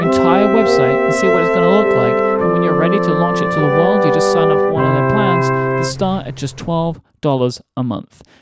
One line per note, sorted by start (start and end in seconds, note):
0.00 0.62 C4
0.00 3.57 C4
0.00 1.18 G4
0.00 2.37 E5
0.62 1.21 A#3
1.22 1.80 A3
1.22 3.56 A4
1.80 2.39 G3
2.39 3.57 F3
2.39 4.75 D5
3.56 4.74 G3
3.56 4.74 B3
3.56 5.91 G4
4.74 5.93 C3
4.74 5.92 E4
4.74 5.95 C5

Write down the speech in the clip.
entire website and see what it's going to look like. And when you're ready to launch it to the world, you just sign up for one of their plans that start at just $12 a month.